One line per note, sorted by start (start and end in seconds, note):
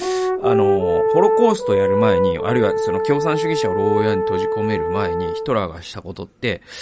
0.00 0.39 F#4
0.41 0.79 G4
0.79 1.58 A4
1.58 2.36 B4
2.36 5.52 A4